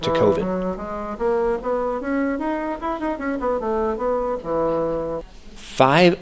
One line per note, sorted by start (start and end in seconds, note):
0.01 0.38 E3
0.38 0.77 F#3
0.77 1.17 G#3
1.18 1.58 A#3
1.62 2.01 B3
2.01 2.38 C#4
2.38 2.78 D#4
2.81 3.00 E4
3.00 3.18 D#4
3.18 3.38 C#4
3.40 3.59 B3
3.59 3.97 A3
3.97 4.37 B3
4.43 5.21 E3